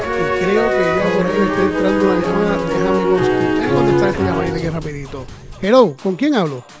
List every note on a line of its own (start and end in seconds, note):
0.00 0.51 A#3
0.00 0.97 F#4
0.00 0.48 C#5
0.00 0.72 C#5
0.51 0.99 B3
0.51 1.00 D#5
0.72 1.21 B4
0.97 1.23 F3
0.97 1.21 G#4
0.97 1.73 C#5
1.23 1.47 G3
1.23 2.21 D#4
1.23 1.47 A#4
1.47 1.96 G#3
1.47 1.71 G4
1.73 2.70 G#4
1.73 2.21 B4
1.97 2.21 F#3
2.21 2.69 F3
2.21 3.15 C#4
2.21 2.45 C#5
2.47 2.69 B4
2.69 3.18 F#3
2.69 3.67 F#4
2.69 3.17 A#4
3.15 3.66 B2
3.15 3.63 D#4
3.15 4.14 G#4
3.66 4.15 C#3
3.66 3.90 C#4
3.66 4.14 F4
3.90 4.14 B3
4.14 4.65 F#2
4.14 4.63 A#3
4.14 4.62 C#4
4.14 4.62 F#4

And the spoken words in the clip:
Y creo que ya por ahí me está entrando una llamada. Déjame, déjame contestar esta llamada aquí rapidito. Hello, ¿con quién hablo?